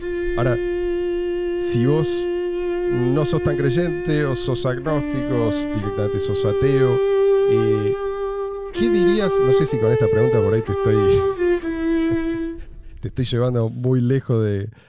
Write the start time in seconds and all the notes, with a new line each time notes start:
0.00 F4
4.86 D4
5.82 G4
8.74 F4
9.18 G4
9.67 A4
10.66 G4
11.36 F4
11.62 E4